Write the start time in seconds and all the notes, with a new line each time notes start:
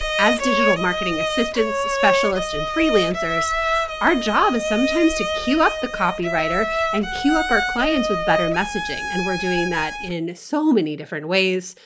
0.00 D#5
0.39 C#5
0.75 D#5
1.55 C#5
2.35 D#5
3.14 E5
3.87 D#5
6.22 E5
7.03 F#5
7.79 D#5
8.54 G#5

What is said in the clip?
As digital marketing assistants, specialists, and freelancers, our job is sometimes to queue up the copywriter and queue up our clients with better messaging. And we're doing that in so many different ways.